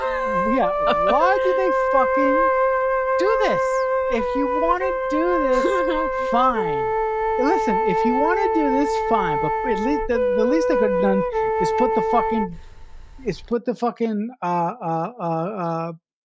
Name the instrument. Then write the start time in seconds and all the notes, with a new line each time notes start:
flute
0.00 C5
0.60 D5
1.20 C5
4.16 B4
4.79 C5
6.53 A4
10.13 B4
11.31 A4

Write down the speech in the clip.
yeah, why do they fucking do this? If you want to do this, fine. Listen, if you want to do this, fine. But at least the, the least they could have done is put the fucking is put the fucking uh uh uh, uh,